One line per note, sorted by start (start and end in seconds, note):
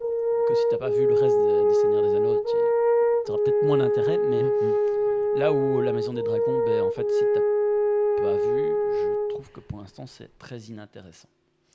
0.00 0.81 A#4
0.81 2.44 G#4
2.44 3.24 A#4
3.24 6.12 G#4
6.14 6.96 A#4
6.96 9.42 G#4